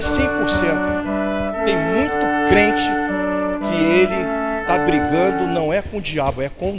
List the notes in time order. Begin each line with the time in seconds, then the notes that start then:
0.00 D3 D4 F#4 D5
0.50 F#3
1.04 G3 B4 E5
1.52 A3 C#4 A4
2.05 D3 D4 F#5
3.07 F#3 D5
3.59 G3 B4 E5
4.09 A3 C#4 A4
4.62 D3 D4 F#5
5.12 C#4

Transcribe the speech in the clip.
100%. Irmão. Tem muito crente que ele está brigando não é com o diabo, é com